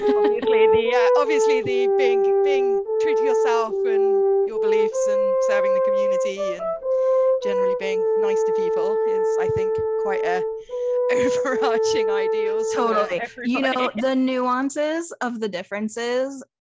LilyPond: \new Staff \with { instrumentName = "horn" } { \time 4/4 \tempo 4 = 146 gis'4 a'4 b'4 a'4 | g'2. a'4~ | a'4 g'2 a'4 | c''2.~ c''8 d''8 |
e''8 c''4. b'4 a'4~ | a'1~ | a'2 b'2 | a'1 | }